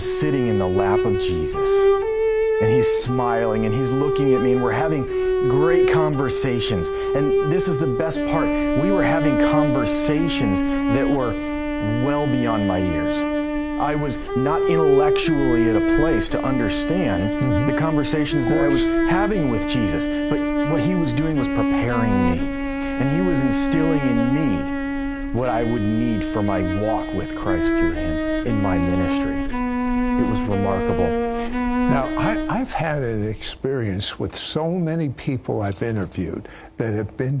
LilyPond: \new Staff \with { instrumentName = "viola" } { \time 4/4 \tempo 4 = 59 fis'4. g'8 a'4 g'4~ | g'4 fis'4 g'2 | d'2 cis'4 d'4~ | d'2 g'4 e'4 |
d'2 e'4 d'4~ | d'4 cis'8 b8 cis'2~ | cis'4 dis'2 e'8 dis'8 | cis'4 b4 ais4 b8 dis'8 | }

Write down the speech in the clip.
sitting in the lap of Jesus and he's smiling and he's looking at me and we're having great conversations. And this is the best part. We were having conversations that were well beyond my years. I was not intellectually at a place to understand mm-hmm. the conversations that I was having with Jesus. But what he was doing was preparing me. And he was instilling in me what I would need for my walk with Christ through him in my ministry. It was remarkable. Now, I, have had an experience with so many people I've interviewed that have been